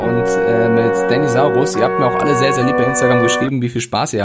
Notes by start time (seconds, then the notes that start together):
0.00 F#3 A#3 C#4 F#4
1.73 F#4 A#4 C#5
2.60 B3 D5
2.67 B4